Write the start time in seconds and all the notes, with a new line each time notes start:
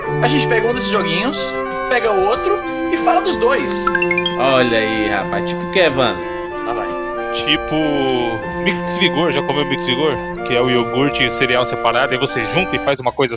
0.00 F#4 A4 D5
0.07 D3
0.64 G4 B4
0.70 G3
1.31 C4 C5 E5
1.64 F#5
1.96 B3 D5 G5
2.31 F4
2.61 C4 E4 C5
2.94 A#3
3.25 A3 F4 A5
3.57 G3
3.89 F3
4.54 C4 E4 G5
5.19 F3 F4 A5
5.84 F4
6.18 E4
6.50 D4 D5
6.81 C4
7.12 A#3 G5
7.77 C4 E4 C5
8.41 F3 F4 A5
10.36 A#3 D5 F5
12.27 B3 D4 G5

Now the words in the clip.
a gente pega um desses joguinhos, pega outro e fala dos dois. Olha aí, rapaz. Tipo o que, Evandro? Lá vai. Tipo. Mix Vigor, já comeu Mix Vigor? Que é o iogurte e o cereal separado, aí você junta e faz uma coisa